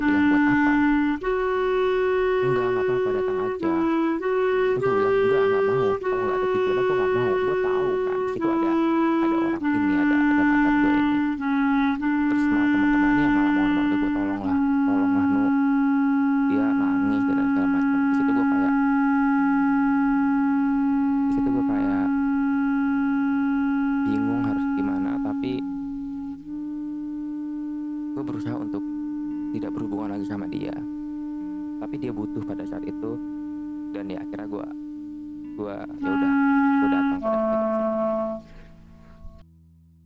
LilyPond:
\new Staff \with { instrumentName = "clarinet" } { \time 4/4 \tempo 4 = 50 d'4 fis'2 e'8 fis'8 | g'4 fis'2 e'4 | d'4. cis'8 d'2 | cis'1~ |
cis'1~ | cis'2 d'2~ | d'1~ | d'2 cis'4 a4 | }